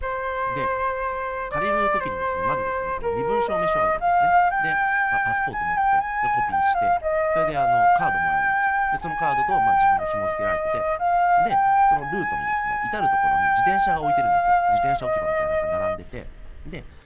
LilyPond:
\new Staff \with { instrumentName = "flute" } { \time 4/4 \tempo 4 = 120 c''2. d''4 | c''2 ais'4 dis''4 | f''4 g''2 gis''8 g''8 | gis''4 g''8 f''8 dis''4 f''4 |
g''2 gis''4 g''4 | dis''2 f''4 g''4 | gis''2 g''2 | f''2 dis''2 | }